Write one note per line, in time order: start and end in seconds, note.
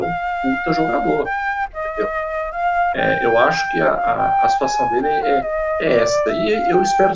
0.01 1.24 F5
1.24 1.67 G5
1.73 2.52 D#5
2.52 2.94 F5
2.96 3.92 G5
3.94 4.15 F5
4.16 4.58 G5
4.58 5.01 G#5
5.01 5.22 G5
5.22 5.42 F5
5.42 5.84 D#5
5.85 6.27 D5
6.28 6.49 E5
6.52 6.72 F5
6.72 7.13 G5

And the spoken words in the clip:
um puta jogador. Entendeu? É, eu acho que a, a, a situação dele é, é essa. E eu espero